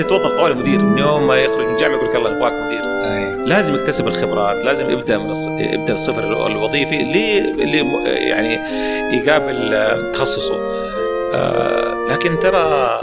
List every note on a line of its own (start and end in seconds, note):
0.00 0.56 G#3
0.00 0.56 B3
0.00 0.57 B4
0.00 0.56 E5
0.56 1.13 E3
0.56 2.24 E4
0.56 1.12 G#4
0.56 1.13 D5
1.12 2.26 A3
1.12 2.80 A4
1.12 2.26 C#5
2.24 3.35 D4
2.24 2.81 D4
2.24 3.37 F5
2.80 3.37 B3
2.80 3.92 G4
3.35 4.47 C4
3.35 3.93 C4
3.35 3.92 E5
3.92 4.48 F3
3.92 4.48 G#4
3.92 5.04 F5
4.48 5.04 A#3
4.48 5.05 D4
4.48 8.67 A#4
5.04 7.00 D#3
5.04 7.59 D#4
5.04 7.57 G5
7.01 7.57 D#4
7.57 8.13 D4
7.57 8.16 F4
7.57 8.13 G#5
8.13 8.68 D#4
8.13 9.24 D#4
8.13 8.69 G5
8.67 9.24 C4
8.67 9.79 G#4
8.67 9.25 G#5
9.24 9.52 C#4
9.24 9.54 C#4
9.24 10.37 F5
9.52 9.83 C4
9.52 9.80 D#4
9.81 10.11 A#3
9.81 10.35 F4
9.81 10.91 C#5
10.12 10.39 G#3
10.35 10.95 G3
10.35 10.91 A#3
10.35 11.51 D#5
10.91 11.50 A3
10.91 12.33 F4
10.91 11.47 C5
11.50 12.34 A#3
11.50 12.88 A#4
11.50 12.62 D5
12.33 12.62 A3
12.33 12.88 G4
12.62 12.88 G3
12.62 12.88 D#5